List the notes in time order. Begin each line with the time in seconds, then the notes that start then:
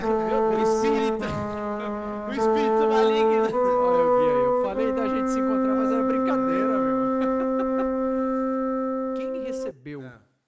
0.01 A3
1.18 G#3
2.35 A3
3.50 B3
4.72 C4